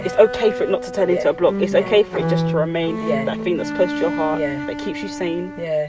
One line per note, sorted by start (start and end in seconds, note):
0.00 1.41 B3
1.46 1.79 G3
1.79 2.14 F#3
2.17 2.86 E3
2.86 3.56 A3
3.56 5.65 D4